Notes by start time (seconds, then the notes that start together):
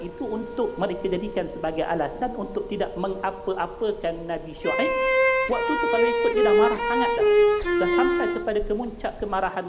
0.00 A#4
4.64 C5
5.52 A#4
6.33 G#4
6.77 A#4
7.18 G#4
7.64 F4